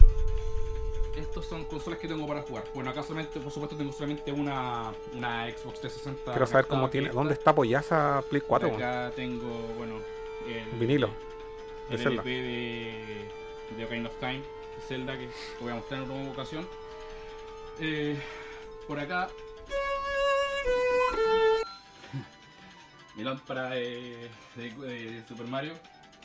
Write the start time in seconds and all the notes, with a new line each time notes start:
0.00 A4
19.70 C#5
20.64 B4
21.15 A4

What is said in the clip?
Estos son consolas que tengo para jugar. Bueno, acá solamente, por supuesto, tengo solamente una, una Xbox 360. Quiero saber cómo tiene. ¿Dónde está apoyada esa Play 4, Por weón? acá tengo, bueno, el Vinilo. De el Zelda. LP de, de Ocarina of Time, de Zelda, que te voy a mostrar en otra ocasión. Eh, por acá, mi lámpara de, de- de Super Mario.